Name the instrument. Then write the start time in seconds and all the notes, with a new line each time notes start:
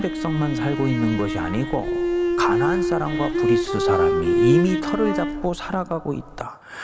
viola
0.00 D#4
1.83 F4
3.06 D#4
3.33 F4
3.67 G4
4.23 F4
4.67 D#4
4.82 D4